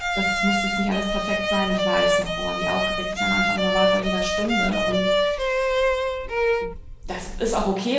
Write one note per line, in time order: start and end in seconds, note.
0.00 0.90 F5
0.91 1.78 D#5
1.78 2.22 D5
2.25 3.15 D#5
3.15 3.57 F5
3.57 4.02 D5
4.03 4.48 D#5
4.49 4.71 F5
4.71 4.93 D#5
4.93 5.37 D5
5.37 6.27 C5
6.28 6.73 A#4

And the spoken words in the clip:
Das muss jetzt nicht alles perfekt sein. Ich weiß noch, oh, wie aufgeregt ich am Anfang immer war vor jeder Stunde. Und das ist auch okay,